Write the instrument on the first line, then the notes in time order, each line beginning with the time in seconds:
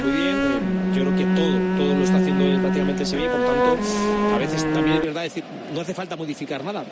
cello
0.00 C#4
0.61 F#3
3.17 B3
3.77 G#3
4.40 D#3